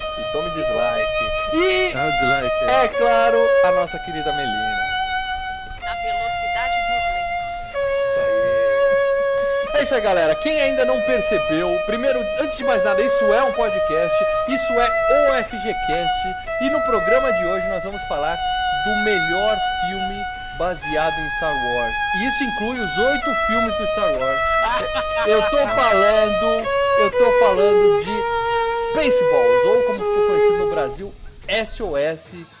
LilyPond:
\new Staff \with { instrumentName = "violin" } { \time 4/4 \tempo 4 = 62 dis''2 f''8 dis''8 cis''4 | fis''2 f''2 | cis''2 dis''2~ | dis''4 cis''4 dis''4 e''4 |
fis''4 e''4. fis''4.~ | fis''4. gis''2 fis''8 | e''8 dis''8 e''8 dis''4 e''8 dis''8 cis''8 | b'8 gis'8 ais'4 b'4 gis'4 | }